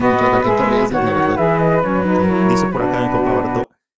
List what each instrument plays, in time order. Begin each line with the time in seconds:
0.00 cello B3, saxophone F#4, flute B4 D#5
0.43 cello G#3, saxophone G#4, flute E5
0.91 cello D#3, saxophone F#4, flute C#5 F#5
1.35 cello E3, saxophone G#4, flute B4 E5
1.59 flute D#5
1.81 cello F#3, saxophone C#4, flute C#5
2.04 saxophone D#4, flute B4
2.23 saxophone E4, flute A#4 C#5
2.71 cello B2, saxophone D4, flute F#4 B4